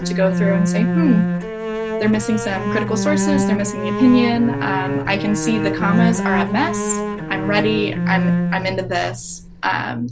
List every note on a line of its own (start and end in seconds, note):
0.00 1.41 F3
1.41 2.13 A3
2.16 2.52 A#3
2.53 2.87 G#3
2.87 3.59 G3
3.61 4.33 G#3
4.33 5.06 C#3
5.06 5.78 D#3
5.79 6.14 F3
6.14 6.46 G3
6.46 7.18 G#3
7.19 7.91 D#3
7.94 8.66 F3